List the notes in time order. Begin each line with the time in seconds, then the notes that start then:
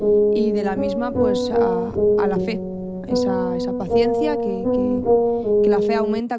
0.00 G#3
0.76 C#4
1.15 B3
1.52 A#3
1.96 G#3
2.33 F#3
3.09 B3
3.90 A#3
4.64 B3
5.05 A#3
5.43 G#3